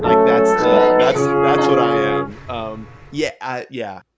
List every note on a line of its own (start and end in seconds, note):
0.00 1.14 F#3
0.00 0.57 A3
0.00 0.57 C#4
0.00 1.14 A4
0.57 1.14 B3
0.57 1.13 D#4
1.14 2.27 C#3
1.14 2.30 C#4
1.14 2.28 F4
1.14 2.27 G#4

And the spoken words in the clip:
Like that's the Right. that's that's what I am. Um yeah, I, yeah.